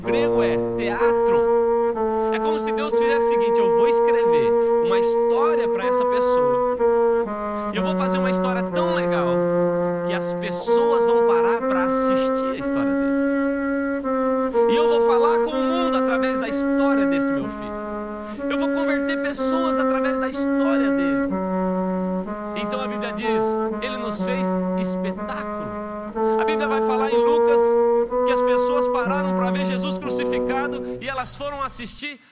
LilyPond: \new Staff \with { instrumentName = "bassoon" } { \time 4/4 \tempo 4 = 62 ais,4 ais4 a4 ais4~ | ais2 b4 ais8 gis8 | fis4 f2 ais4 | c'4 cis'4. c'8 ais4 |
c'4 cis'4 gis4 cis'4 | c'4 cis'4 fis4 gis4 | a8 gis8 fis4 gis4 a4 | ais4 b4 fis4 b,4 | }